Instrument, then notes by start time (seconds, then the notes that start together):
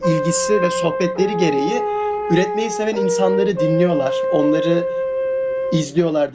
horn
0.01 C5
1.16 G#4
2.93 A#4
3.56 C5